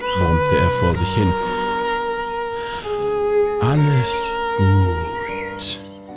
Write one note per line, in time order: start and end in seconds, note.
0.00 0.94 B4
0.95 2.82 A#4
2.82 3.75 G#4
3.75 5.62 A#4